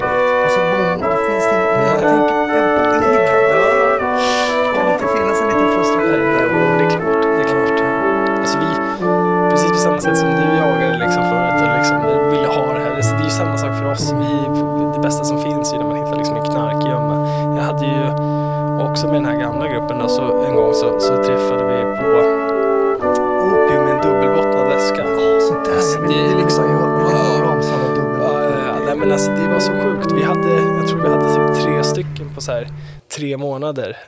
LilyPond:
<<
  \new Staff \with { instrumentName = "trumpet" } { \time 4/4 \tempo 4 = 60 d''4 e''4 fis''4 e''4 | d''4 cis''4 b'4 a'4~ | a'4 d''4 g''4 f''4 | e''2 fis''2~ |
fis''1~ | fis''4 e''2 d''4 | e''4. d''2~ d''8~ | d''4 b'4 cis''4 d''4 | }
  \new Staff \with { instrumentName = "horn" } { \time 4/4 b'4 a'4. d''8 cis''4 | b'4 a'4. gis'8 e'4~ | e'4 a'4 ais'4 a'4~ | a'1~ |
a'1 | b'2 a'8 g'8 fis'4 | b'4 a'4 fis'2~ | fis'4 d'4 g'4 fis'4 | }
  \new Staff \with { instrumentName = "trombone" } { \time 4/4 fis'4 e'4 d'8 a'4 g'8 | fis'8 e'16 d'16 e'4. d'8 cis'4~ | cis'4 d'4 cis'4 d'4~ | d'4 cis'4 d'2~ |
d'1~ | d'2 cis'4 d'4~ | d'4 cis'4 a2~ | a4 g2 a4 | }
  \new Staff \with { instrumentName = "tuba" } { \time 4/4 b4 cis'4 d'4 a4 | b4 cis'8 d'8 e'8 e8 a4 | g4 f4 e4 f8 d8 | a4 a,4 d2~ |
d2. d'8 cis'8 | b8 a8 g4 a4 b8 a8 | g4 a4 d2~ | d4 g8 fis8 e4 d4 | }
>>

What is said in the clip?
Mm. Och så bom, då finns det inget. Men man tänker, jag borde hitta någonting. Men, Kan det inte finnas en liten frustration där? jo, men det är klart. Det är klart. Alltså vi, precis på samma sätt som du jagade liksom förut och liksom ville ha det här. Alltså det är ju samma sak för oss. Mm. Vi, det bästa som finns är ju när man hittar liksom en knarkgömma. Jag hade ju också med den här gamla gruppen då, så en gång så, så träffade vi på opium i en dubbelbottnad väska. Ja, sånt där. Alltså, jag vill, det vill, liksom- bara, hö- vill jag höra om sådana Ja, dubbelbottnade ja, ja. Nej, men alltså, det var så sjukt. Vi hade, jag tror vi hade typ tre stycken på så här, tre månader.